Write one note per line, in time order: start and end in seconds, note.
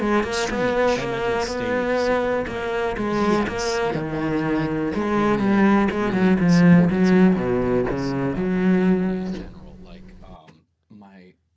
0.00 0.23 G#3
0.23 0.48 A#3
0.50 0.99 B3
0.99 1.47 A#3
1.47 2.45 B3
2.47 2.96 A#3
2.97 3.46 G#3
3.47 3.94 A#3
3.94 4.92 D#3
4.94 5.39 G#3
5.39 5.88 G3
5.90 6.13 G#3
6.13 6.37 F#3
6.40 6.89 F3
6.90 7.35 F#3
7.35 7.85 B2
7.90 8.35 C#3
8.35 9.34 F#3